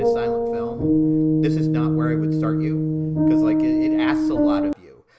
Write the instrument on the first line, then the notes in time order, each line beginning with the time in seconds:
tuba
0.00 A#3
0.79 D#3
3.16 D#4
4.35 D4